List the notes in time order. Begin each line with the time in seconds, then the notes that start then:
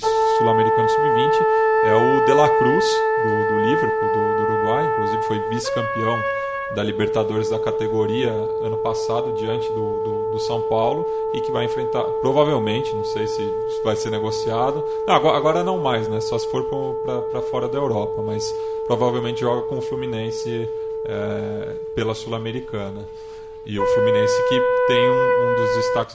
0.02 A4
5.64 C#5
6.79 A4
23.77 B4